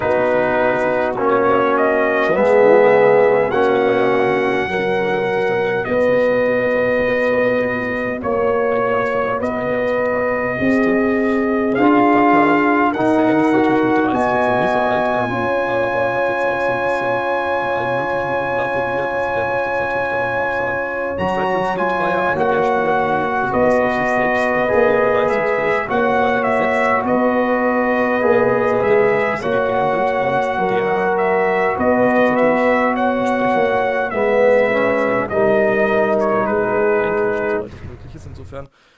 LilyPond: <<
  \new Staff \with { instrumentName = "trumpet" } { \time 4/4 \tempo 4 = 51 b'4 cis''8 dis''8 e''4 fis''4~ | fis''4 dis''2 cis''4 | dis''2 f''4 fis''4 | gis''1~ |
gis''2 ais''8 gis''8 fis''4 | dis''4. e''8 fis''8 e''8 dis''4~ | dis''8 e''8 fis''4. e''8 dis''8 e''8 | fis''4 e''4 dis''8. cis''16 b'4 | }
  \new Staff \with { instrumentName = "horn" } { \time 4/4 fis'2 gis'4 fis'4 | ais'4 b'2 cis''4 | b'4 gis'2 ais'4 | dis''4 cis''2.~ |
cis''1 | b'2 cis''4 b'4~ | b'4 cis''4 ais'4 b'4 | cis''4 b'4 ais'4 gis'4 | }
  \new Staff \with { instrumentName = "trombone" } { \time 4/4 dis'4 cis'4 b4 cis'4 | fis'1~ | fis'2 f'4 dis'8 fis'8~ | fis'4 f'2.~ |
f'2 fis'8 f'8 fis'4~ | fis'4 gis'4 fis'2 | gis'4 fis'2.~ | fis'4 b8 cis'8 dis'2 | }
  \new Staff \with { instrumentName = "tuba" } { \time 4/4 b4 ais4 gis4 ais4 | fis4 b2 ais4 | b4 c'4 d'4 dis'4 | b4 cis'2.~ |
cis'2 fis4 ais4 | b4 ais8 gis8 ais4 b4 | ais8 gis8 ais4 fis4 b4~ | b8 ais8 gis4 g4 gis4 | }
>>